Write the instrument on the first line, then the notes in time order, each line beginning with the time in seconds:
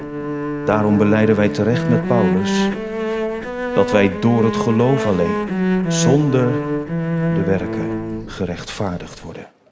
cello
0.00 D3
1.70 E3
2.03 F#3
2.37 G3
2.73 A3
3.44 B3
4.11 G#3
4.81 A3
5.13 G#3
5.49 F#3
5.84 E3
6.18 D3
6.88 E3
7.55 A2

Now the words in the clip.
Daarom beleiden wij terecht met Paulus dat wij door het geloof alleen, zonder de werken, gerechtvaardigd worden.